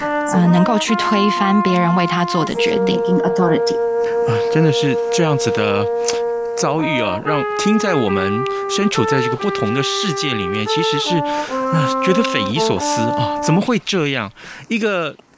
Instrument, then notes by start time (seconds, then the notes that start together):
trombone
0.00 D4
0.45 D#4
0.87 F4
2.52 A#3
6.79 D#4
7.25 G#4
8.06 G4
8.94 A4
9.38 G4
10.65 A4
11.05 D4
11.49 C4
12.54 A3
12.78 D4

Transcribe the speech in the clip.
呃，能够去推翻别人为他做的决定。啊，真的是这样子的遭遇啊，让听在我们身处在这个不同的世界里面，其实是啊，觉得匪夷所思啊，怎么会这样？一个